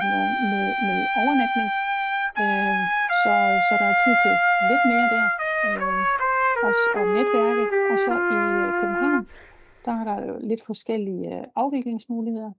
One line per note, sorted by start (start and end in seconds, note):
0.00 2.31 G5
2.35 3.09 G#5
3.09 5.38 F5
5.38 5.77 D#5
5.79 6.17 C#5
6.19 6.56 C5
6.56 6.94 A#4
6.95 7.71 G#4
7.71 8.09 G4
8.09 9.25 F4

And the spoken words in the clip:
noget med, med overnatning. Øh, så, så der er tid til lidt mere der. Øh, også, og netværke. Og så i øh, København, der er der lidt forskellige øh, afviklingsmuligheder.